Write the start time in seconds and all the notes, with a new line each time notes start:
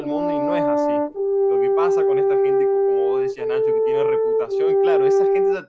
0.00 D4
1.14 G4
3.37 A4
4.47 G4